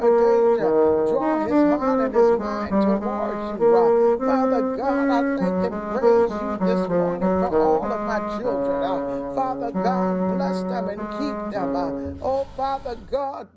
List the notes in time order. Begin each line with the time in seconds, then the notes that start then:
0.00 A#3
0.59 D#3
1.19 D#4
1.49 D4
1.79 C4
2.13 A#3
2.38 G#3
2.69 G3
2.99 G#3
3.58 A#3
4.18 C4
4.82 C#4
5.39 F#3
5.69 G#3
6.00 A#3
6.28 G#3
6.59 F#3
6.88 F3
7.21 F#3
7.49 D#3
7.81 G#3
8.42 C#3
9.73 F#3
10.96 G#3
11.53 C#3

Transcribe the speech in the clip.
or danger. Draw his heart and his mind towards you. Uh, Father God, I thank and praise you this morning for all of my children. Uh, Father God, bless them and keep them. Uh, oh, Father God,